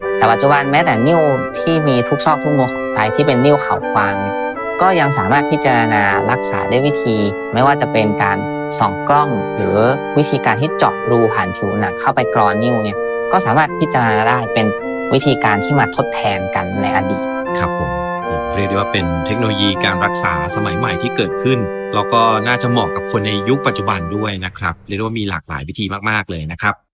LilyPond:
<<
  \new Staff \with { instrumentName = "trumpet" } { \time 4/4 \tempo 4 = 79 d''4 e''4 d''4 e''4 | fis''4 g''4 e''4 fis''4 | e''2 fis''2 | g''2 d''2 |
dis''4 d''4 c''4 d''8 e''8 | f''4 g''2 a''4 | g''2 a''4 g''4 | d''1 | }
  \new Staff \with { instrumentName = "horn" } { \time 4/4 b'4 c''4 d''4 c''4~ | c''4 b'4 a'2 | b'4 a'2. | ais'1 |
c''4 ais'4 a'8 c''8 ais'4 | a'4 d''4 c''2 | d''4 c''2. | b'1 | }
  \new Staff \with { instrumentName = "trombone" } { \time 4/4 g'1 | a'4 d'4 e'4 d'4~ | d'4 cis'4 d'2~ | d'2 g'4 f'4~ |
f'1~ | f'2 e'4 f'4~ | f'4 e'4 f'4 g'4~ | g'1 | }
  \new Staff \with { instrumentName = "tuba" } { \time 4/4 g4 c'4 b4 c'4 | b8 a8 b4 cis'4 d'4 | g4 a4 d2 | g2~ g8 a8 ais4 |
a4 ais4 f8 a8 ais8 c'8 | d'8 c'8 ais4 c'4 f4 | ais4 c'4 f4 e8 f8 | g1 | }
>>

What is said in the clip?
แต่ปัจจุบันแม้แต่นิ้วที่มีทุกซอกทุกมุมของไตที่เป็นนิ้วเขากวางก็ยังสามารถพิจารณารักษาได้วิธีไม่ว่าจะเป็นการส่องกล้อง หรือวิธีการที่เจาะรูผ่านผิวหนังเข้าไปกรอนนิ้วเนี่ยก็สามารถพิจารณาได้เป็นวิธีการที่มาทดแทนกันในอดีตครับผมเรียกได้ว่าเป็นเทคโนโลยีการรักษาสมัยใหม่ที่เกิดขึ้นแล้วก็น่าจะเหมาะกับคนในยุคปัจจุบันด้วยนะครับเรียกว่ามีหลากหลายวิธีมากๆเลยนะครับ